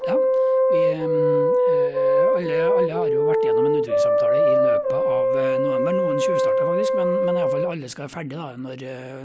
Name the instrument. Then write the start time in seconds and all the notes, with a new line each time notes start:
horn
0.00 C5
0.98 B4
1.93 C5
2.42 B4
2.91 A4
3.88 D5
4.83 C5